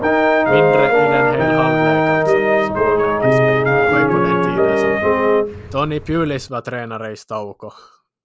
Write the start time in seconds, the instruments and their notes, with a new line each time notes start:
0.00 tuba D#4, trombone D#4, horn A#4, trumpet G5
0.45 tuba G#3, horn C5, trumpet F5
0.89 tuba A#3, trombone D4, horn A#4
1.37 tuba D#3, trombone D#4, trumpet G5
2.25 tuba G3, trumpet D#5
2.74 tuba G#3, horn G#4, trumpet C5
2.97 trumpet C#5
3.21 tuba C3, trumpet D#5
3.65 tuba C#3, trumpet F5
3.87 tuba D#3, trombone C#4
4.08 tuba F3, trumpet C#5
4.53 tuba G3, horn A#4, trumpet D#5
5.00 tuba G#3, trombone C4, horn G#4